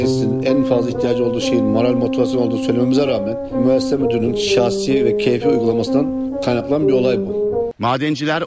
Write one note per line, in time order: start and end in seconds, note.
0.00 0.46 C3
0.46 0.93 C4
0.94 1.39 B3
1.39 3.03 C4
3.03 3.50 C#4
3.51 3.98 C4
4.00 4.23 A#3
4.25 4.46 G#3
4.46 4.88 G3
4.88 5.35 G#3
5.41 5.86 A#3
5.86 6.31 C4
6.31 6.78 C#4
6.80 7.27 G3
7.28 7.51 G#3
7.51 7.71 A#3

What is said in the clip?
işçisinin en fazla ihtiyacı olduğu şeyin moral motivasyon olduğunu söylememize rağmen müessese müdürünün şahsi ve keyfi uygulamasından kaynaklanan bir olay bu. Madenciler